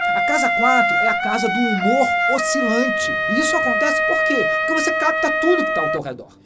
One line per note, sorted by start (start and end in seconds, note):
0.00 1.19 F5
1.19 1.79 F#5
1.79 2.37 F5
2.37 5.97 D#5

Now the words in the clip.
A casa 4 é a casa do humor oscilante. E isso acontece por quê? Porque você capta tudo que está ao teu redor.